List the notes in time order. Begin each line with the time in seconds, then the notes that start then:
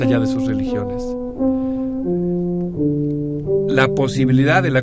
0.00 C4
0.66 B3
1.38 C4
2.04 F3
2.75 D3
3.45 G3
4.14 C3